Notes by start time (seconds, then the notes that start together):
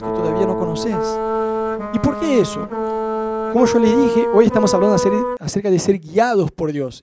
0.00 A2
0.90 A3
1.78 G#3
2.70 A3
3.55 A#3
4.49 B3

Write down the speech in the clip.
que todavía no conoces. ¿Y por qué eso? Como yo les dije, hoy estamos hablando acerca de ser guiados por Dios.